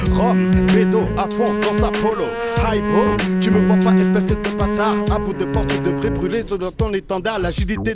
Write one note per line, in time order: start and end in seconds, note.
0.00 1.06 F#3
1.06 2.12 G#3
2.12 2.65 A#3
2.65 3.19 G#3
3.20 4.28 F#3
4.30 5.32 G#3
5.32 6.39 C#3